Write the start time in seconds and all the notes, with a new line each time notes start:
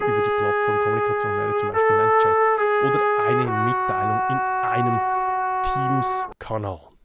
0.00 G#4
1.73 A4
2.58 G#4
3.46 F#4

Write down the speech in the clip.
über die Plattform. Kommunikation wäre zum Beispiel ein Chat oder eine Mitteilung in einem Teams-Kanal.